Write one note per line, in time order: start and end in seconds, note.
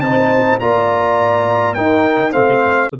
0.00 0.58 C4
0.00 0.60 D#4
0.00 0.60 C5
0.00 0.58 A5
0.59 1.76 A#3
0.59 1.76 F4
0.59 1.75 D5
0.59 1.74 A#5
1.74 2.31 D#4
1.74 2.32 D#4
1.74 2.31 A#4
1.74 2.31 G5
2.31 2.89 A3
2.31 2.89 C4
2.31 2.89 C5
2.31 2.89 F5